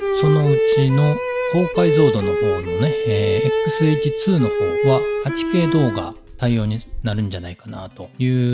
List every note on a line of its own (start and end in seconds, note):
0.00 0.44 G4
0.44 0.88 A4
0.88 1.73 B4
1.73 2.17 A4
2.19 2.64 G#4
2.64 4.38 A4
4.38 5.26 G#4
5.27 6.16 E4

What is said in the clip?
そのうちの高解像度の方のね、えー、XH2 の方は 8K 動画対応になるんじゃないかなとい